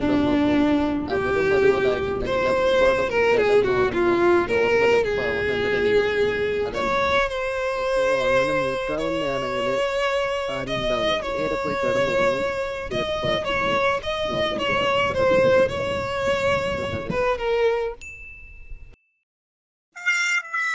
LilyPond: \new Staff \with { instrumentName = "violin" } { \time 4/4 \tempo 4 = 107 d'2 g'2 | c''4. ais'8 gis'8 fis'8 f'4 | ais'4 gis'2. | cis''4 c''2. |
cis''2. dis''4 | cis''2. dis''4 | cis''4 dis''4 cis''4 c''4 | cis''2~ cis''8 b'8 ais'4 | }